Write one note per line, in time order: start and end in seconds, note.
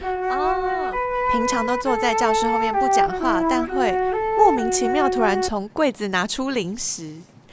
0.01 0.91 F#4
0.91 1.83 B4
1.85 2.73 A4
2.73 3.07 G4
3.07 3.19 F#4
3.20 3.66 E4
3.67 4.12 F#4
4.12 4.57 A4
4.57 5.48 F#4